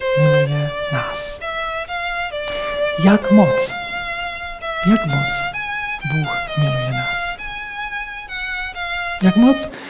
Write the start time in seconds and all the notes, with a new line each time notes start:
0.00 C5
0.46 D5
1.41 E5
1.87 F5
2.31 D5
3.22 C5
3.68 F5
4.61 E5
5.07 F5
5.53 G#5
6.00 G5
6.23 F5
6.47 D#5
6.91 F5
7.38 G#5
8.27 F#5
8.74 F5
9.22 D#5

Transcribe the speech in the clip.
miluje nás. Jak moc, jak moc Bůh miluje nás. Jak moc,